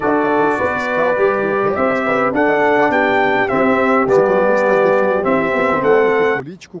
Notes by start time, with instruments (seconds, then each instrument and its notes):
0.00 tuba D4, trombone F#4, horn A4, trumpet D5
0.58 tuba B3, horn B4
1.16 tuba G3, trombone G4
1.75 tuba C4, horn C5, trumpet E5
2.05 horn B4
2.32 tuba D4, trombone D4, horn A4, trumpet F#5
2.89 tuba B3, horn G4, trumpet G5
3.48 trombone C4, tuba C4, trumpet E5
4.07 tuba G3, trombone B3, trumpet D5
5.22 trombone C4, tuba C4, trumpet E5
5.53 tuba B3
5.81 tuba A3, horn A4, trumpet F#5